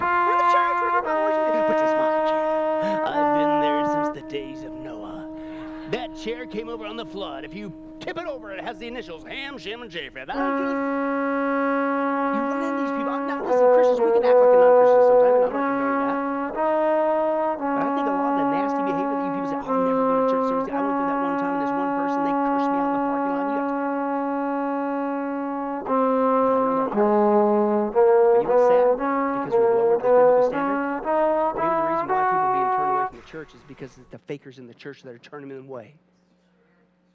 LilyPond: \new Staff \with { instrumentName = "trombone" } { \time 4/4 \tempo 4 = 58 f'4 dis'2 d'4 | dis'1~ | dis'2 cis'2~ | cis'4 b8 ais16 b4~ b16 cis'4 |
dis'4 cis'2 c'4 | cis'1~ | cis'4 c'4 gis4 ais8 b8 | cis'8 ais8 b8 cis'8 dis'8 e'8 fis'4 | }